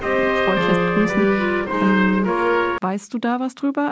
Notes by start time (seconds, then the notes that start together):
0.00 C4 G4 C5 D#5
0.55 F3 G#4 D5
1.08 G3 B4
1.14 G4
1.37 F4
1.66 G#3 D#4 C5
2.22 A#3 F4 A#4 C#5